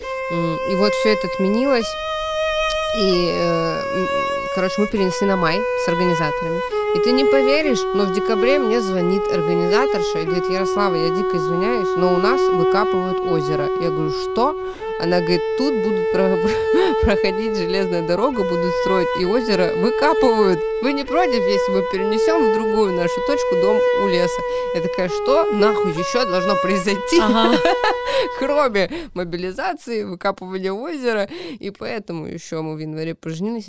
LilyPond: \new Staff \with { instrumentName = "violin" } { \time 4/4 \tempo 4 = 67 c''2 dis''4. cis''8~ | cis''4. b'2 gis'8~ | gis'8 fis'4. gis'4. fis'8~ | fis'1~ |
fis'8 a'2.~ a'8~ | a'8 b'4 a'2 b'8~ | b'8 a'4 b'2~ b'8 | gis'4 cis''4 b'2 | }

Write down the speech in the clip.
И вот все это отменилось. И, э, короче, мы перенесли на май с организаторами. И ты не поверишь, но в декабре мне звонит организаторша и говорит, Ярослава, я дико извиняюсь, но у нас выкапывают озеро. Я говорю, что? Она говорит, тут будут про- проходить железная дорога, будут строить, и озеро выкапывают. Вы не против, если мы перенесем в другую нашу точку дом у леса? Я такая, что нахуй еще должно произойти? Ага. кроме мобилизации, выкапывания озера, и поэтому еще мы в январе поженились.